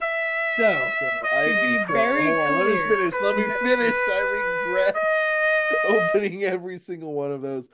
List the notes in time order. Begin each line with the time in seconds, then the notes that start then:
0.00 E5
1.23 D#5
1.87 C#5
3.11 B4
4.94 D#5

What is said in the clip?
So, So I be so, very on, let me finish. Let me finish. I regret opening every single one of those.